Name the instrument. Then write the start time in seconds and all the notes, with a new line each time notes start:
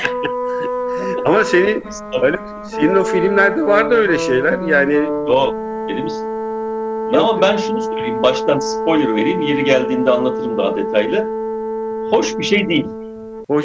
bassoon
0.00 B3
1.83 G#3
2.70 A3
3.58 D3
4.04 E3
4.47 F#3
4.91 D3
5.37 A3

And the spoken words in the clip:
ama senin Haluk, senin o filmlerde vardı öyle şeyler. Yani Yok. Deli misin? Yok. Ama ben şunu söyleyeyim. Baştan spoiler vereyim. Yeri geldiğinde anlatırım daha detaylı. Hoş bir şey değil. hoş